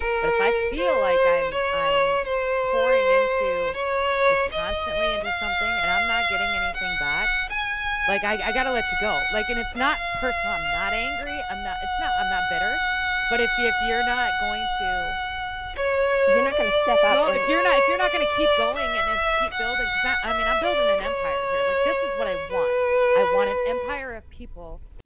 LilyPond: \new Staff \with { instrumentName = "violin" } { \time 4/4 \tempo 4 = 80 ais'4 c''4 cis''4 c''4~ | c''4 cis''4 dis''4 f''4~ | f''4 fis''4 gis''4 fis''4~ | fis''4 f''2 fis''4~ |
fis''1~ | fis''4 cis''4 d''4 cis''4 | d''4 e''4 fis''4 e''8 d''8 | cis''2 b'2 | }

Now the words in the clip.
But if I feel like I'm, I'm pouring into just constantly into something and I'm not getting anything back, like I, I got to let you go. Like, and it's not personal. I'm not angry. I'm not, it's not, I'm not bitter. But if, if you're not going to, You're not going to step up. well, and- if you're not, if you're not going to keep going and, and keep building, because I, I mean, I'm building an empire here. Like this is what I want. I want an empire of people